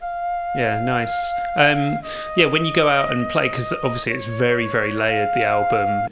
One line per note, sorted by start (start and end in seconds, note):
0.00 2.02 F5
2.02 4.05 D#5
4.07 5.07 C#5
5.07 6.07 F5